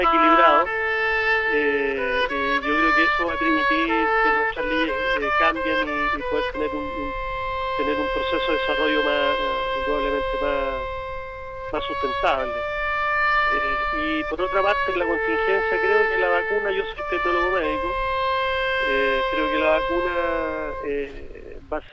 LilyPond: \new Staff \with { instrumentName = "oboe" } { \time 4/4 \tempo 4 = 92 e'4 a'2 b'8 cis''8 | d''4 cis''4 a'4 b'8 c''8 | d''8 c''8 d''8 b'8 c''2~ | c''1~ |
c''2 cis''4 d''4~ | d''2 cis''4 a'4~ | a'2 d''4 c''4~ | c''1 | }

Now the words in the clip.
equilibrado, Eh, y yo creo que eso va a permitir que nuestras leyes eh, cambien y, poder tener un, tener un proceso de desarrollo más probablemente más, más sustentable. y por otra parte, la contingencia, creo que la vacuna, yo soy tecnólogo médico, creo que la vacuna va a